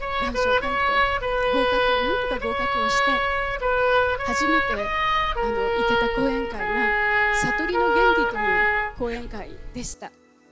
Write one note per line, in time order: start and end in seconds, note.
0.00 0.30 C#5
0.33 0.60 B4
0.60 1.20 C#5
1.21 2.40 B4
2.40 3.59 C#5
3.60 4.18 B4
4.18 4.77 C#5
4.77 5.35 D#5
5.35 6.54 A#4
6.58 7.73 G#4
7.73 8.32 A#4
8.34 8.94 G#4